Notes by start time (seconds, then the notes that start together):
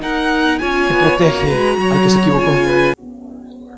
0.00 D#4 A#4 F#5
0.58 C#4 F4 C#5 G#5
0.91 B3
1.20 A#3 F#4 A#5
1.47 G#3 B4
1.77 F#3 C#5
2.36 C#3 F4 G#5
2.65 B4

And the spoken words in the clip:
que protege al que se equivocó.